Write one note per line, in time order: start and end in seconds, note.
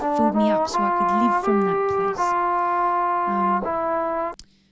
0.00 0.33 D4
0.33 0.69 D#4
0.73 1.43 F4
1.43 2.15 G4
2.17 3.62 F4
3.64 4.34 E4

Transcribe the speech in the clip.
filled me up so I could live from that place. Um,